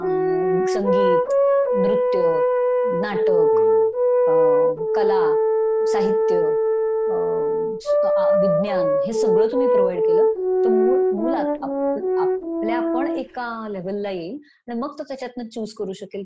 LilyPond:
\new Staff \with { instrumentName = "horn" } { \time 4/4 \tempo 4 = 145 fis'2 b'4 cis''4 | b'2.~ b'8 a'8~ | a'4. b'2 a'8~ | a'1~ |
a'2. d''4~ | d''4 cis''4 a'4 b'4 | a'4 fis'2 e'8 d'8 | cis'4 fis'4 e'2 | }